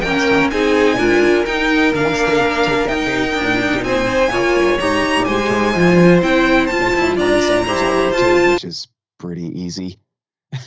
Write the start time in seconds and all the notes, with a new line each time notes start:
0.00 A#3 C#4 A#4 G5
0.50 C4 D#4 G#4 G#5
0.97 D4 F4 A#4
1.45 D#4 G5
1.94 A#3 D4 F5
2.87 D#4 G5
3.34 D4
3.82 C4 C5 G#5
4.30 A#3 F4 C#5
4.79 D#4 G4 A#5
5.24 G#3 C5 G#5
5.75 F3 F4
6.21 C4 E4 G5
6.66 F4 A5
6.95 E4
7.16 D4 D5 A#5
7.66 E4 G4 C5
8.12 F4 A5